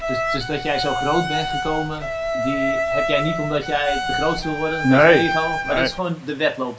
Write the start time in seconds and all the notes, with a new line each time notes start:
0.00 E5
0.40 F#5
2.00 E5
3.60 F#5
4.41 G5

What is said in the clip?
Dus, dus dat jij zo groot bent gekomen, die heb jij niet omdat jij de grootste wil worden, Nee. met je ego, maar Nee. dat is gewoon de wedloop.